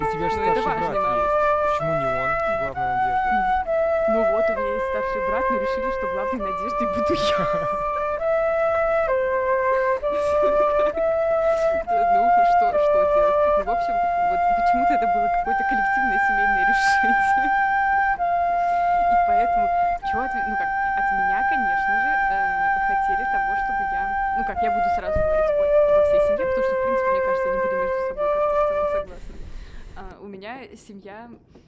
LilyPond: \new Staff \with { instrumentName = "flute" } { \time 4/4 \tempo 4 = 66 a'4 d''4 e''4 fis''4 | e''4 c''2 d''4~ | d''4 e''4 c''4 d''4 | e''4 f''4 d''4 f''4~ |
f''4 g''2. | f''2 g''2~ | g''2. f''8 dis''8 | d''4 c''2 d''4 | }